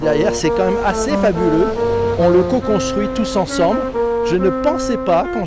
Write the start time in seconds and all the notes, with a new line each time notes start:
0.00 A#2
0.42 A#3
0.89 A3
1.08 G3
1.34 A3
1.74 A#3
2.17 F3
2.59 C4
3.47 C#4
3.69 C4
3.92 A#3
4.38 C4
5.21 F4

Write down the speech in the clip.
derrière, c'est quand même assez fabuleux. On le co-construit tous ensemble. Je ne pensais pas, quand